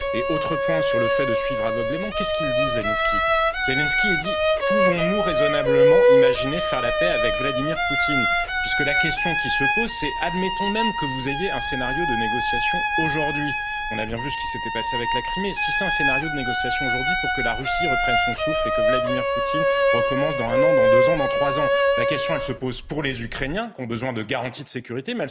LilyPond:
\new Staff \with { instrumentName = "violin" } { \time 4/4 \tempo 4 = 85 cis''2. dis''4 | e''4 fis''4 dis''8 cis''8 dis''4 | b'4 dis''2 f''4 | fis''4 gis''4 ais''2 |
gis''1 | ais''2 gis''4 fis''4~ | fis''4 f''4 dis''4 cis''4~ | cis''4 c''4 cis''2 | }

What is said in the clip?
Et autre point sur le fait de suivre aveuglément, qu'est-ce qu'il dit Zelensky? Zelensky dit Pouvons-nous raisonnablement imaginer faire la paix avec Vladimir Poutine? Puisque la question qui se pose, c'est admettons même que vous ayez un scénario de négociation aujourd'hui. On a bien vu ce qui s'était passé avec la Crimée. Si c'est un scénario de négociation aujourd'hui pour que la Russie reprenne son souffle et que Vladimir Poutine recommence dans un an, dans deux ans, dans trois ans, la question, elle se pose pour les Ukrainiens qui ont besoin de garanties de sécurité, mais elle